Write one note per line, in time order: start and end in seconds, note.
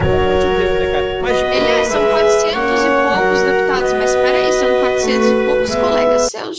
0.00 1.24 F#3
0.00 1.89 F#4
0.00 1.27 A#4
0.00 1.25 C#5
1.24 1.56 B3
1.24 2.51 B4
1.24 1.89 D#5
1.57 1.89 A#3
1.89 2.52 G#3
1.89 2.54 G#4
1.89 2.52 E5
2.51 3.12 A#3
2.51 3.18 C#4
2.51 3.15 C#5
2.51 3.80 F#5
3.12 3.75 F#3
3.12 3.79 A#4
3.18 5.70 F#4
3.78 5.02 B3
3.78 6.29 B4
3.78 5.07 D#5
5.02 5.66 A3
5.02 5.69 B4
5.67 6.29 G#3
5.67 6.29 B3
5.67 6.29 E5